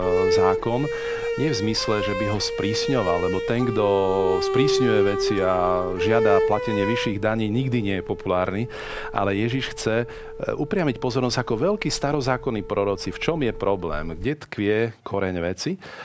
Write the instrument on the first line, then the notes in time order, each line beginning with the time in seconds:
viola
0.01 A4
0.62 A#4
1.77 C5
2.37 A#4
3.58 G4
5.96 A4
6.52 B4
7.11 A4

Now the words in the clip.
zákon, nie v zmysle, že by ho sprísňoval, lebo ten, kto sprísňuje veci a žiada platenie vyšších daní, nikdy nie je populárny, ale Ježiš chce e, upriamiť pozornosť ako veľký starozákonní proroci, v čom je problém, kde tkvie koreň veci